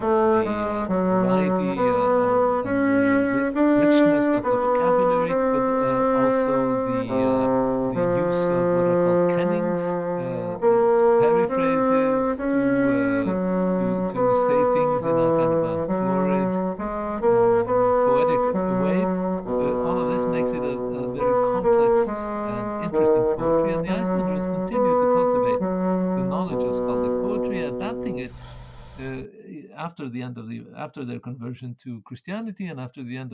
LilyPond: \new Staff \with { instrumentName = "bassoon" } { \time 4/4 \tempo 4 = 68 a8 gis8 fis4 b4 cis'4 | d'4 b4 c'2 | c4 f2. | ais4 c'4 cis'4 fis4 |
b4 e4 fis4 gis8 ais8 | b4 fis4 b,2 | b8 ais8 gis4 dis8 e8 fis4 | b4 fis4 b,2 | }